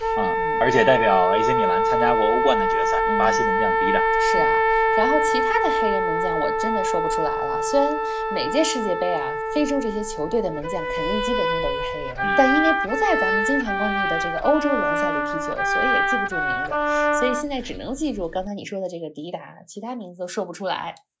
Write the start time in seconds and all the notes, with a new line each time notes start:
0.00 A4
10.62 B4
12.16 G4
12.87 A4
13.65 G4
14.43 D4
15.56 G4
16.30 F#4
16.70 D4